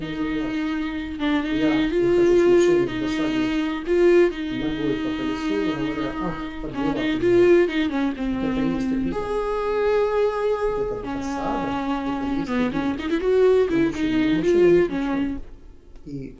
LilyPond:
\new Staff \with { instrumentName = "viola" } { \time 4/4 \tempo 4 = 125 dis'2~ dis'8 d'8 dis'4 | f'2 dis'2 | f'4 dis'2.~ | dis'2 cis'8 dis'8 f'4 |
dis'8 cis'8 c'2 gis'4~ | gis'2. cis'4~ | cis'2 b8 cis'8 dis'16 e'16 fis'8~ | fis'8 e'8 dis'4 f'4 cis'4 | }